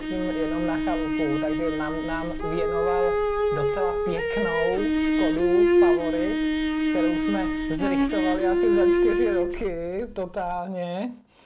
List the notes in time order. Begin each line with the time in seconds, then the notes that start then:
0.00 D#4
2.39 G#4
4.18 A#4
4.76 D#4
5.38 F4
5.98 D#4
7.79 C#4
8.09 D#4
8.39 F4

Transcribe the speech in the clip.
s ním jenom na chalupu, takže nám, nám věnoval docela pěknou Škodu Favorit, kterou jsme zrichtovali asi za čtyři roky totálně,